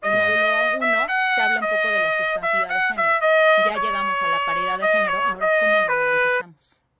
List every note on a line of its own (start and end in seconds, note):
0.02 0.80 D#5
0.80 1.07 E5
1.07 1.61 F#5
1.61 2.41 D#5
2.41 2.68 E5
2.68 2.95 F#5
2.97 3.20 E5
3.20 3.74 D#5
3.75 4.81 C#5
4.81 5.07 D#5
5.07 5.34 C#5
5.40 5.88 D#5
5.88 6.41 B4